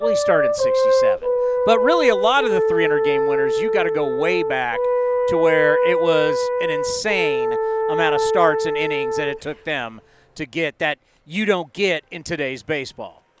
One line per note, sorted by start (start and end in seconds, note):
0.00 0.58 D5
0.58 1.17 C5
1.21 2.37 B4
2.37 4.71 A4
4.71 7.06 B4
7.06 9.42 A4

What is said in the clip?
Well, he started in '67, but really a lot of the 300 game winners, you got to go way back to where it was an insane amount of starts and innings that it took them to get that you don't get in today's baseball.